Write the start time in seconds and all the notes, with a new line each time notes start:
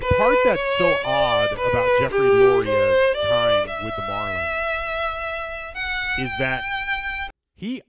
0.01 B4
0.54 C#5
1.03 D5
1.57 B4
2.11 G4
2.64 C5
3.14 D5
3.67 E5
5.74 F#5
6.24 G5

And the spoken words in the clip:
part that's so odd about Jeffrey Loria's time with the Marlins is that he